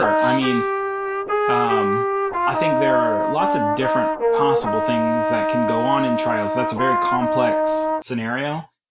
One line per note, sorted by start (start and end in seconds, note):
0.02 0.41 D#4
0.41 1.26 G4
1.28 1.68 G#4
1.68 2.31 G4
2.33 2.53 F4
2.53 3.37 D#4
3.37 3.80 D4
3.80 4.19 D#4
4.19 4.61 A#3
4.64 6.76 D#4
6.78 7.20 F4
7.20 8.02 D#4